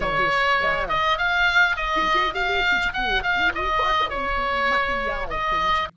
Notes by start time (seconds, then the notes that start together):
0.00 C#5
0.89 D#5
1.18 F5
1.76 D#5
2.34 F5
2.93 F#5
3.22 F5
3.54 D#5
4.09 C#5
5.29 D#5